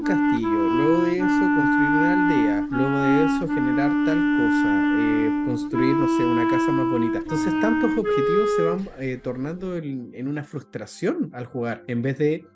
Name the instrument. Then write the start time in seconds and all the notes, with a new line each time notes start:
clarinet
0.00 D4
0.40 E4
1.16 D4
2.68 C#4
3.45 D4
5.71 E4
7.25 D#4
8.01 G#4